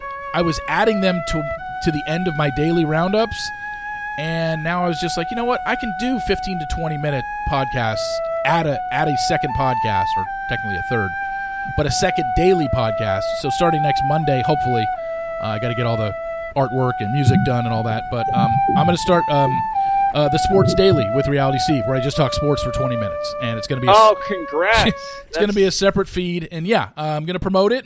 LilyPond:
\new Staff \with { instrumentName = "flute" } { \time 4/4 \tempo 4 = 76 cis''4 e''4 fis''2 | gis''2 fis''2~ | fis''4 gis''4 e''4 fis''4 | a''4 g''2 fis''4 |
e''4 g''4 fis''4 e''4~ | e''4 fis''2 g''4 | a''4 g''8 fis''8 e''4 fis''8 e''8 | d''2 cis''2 | }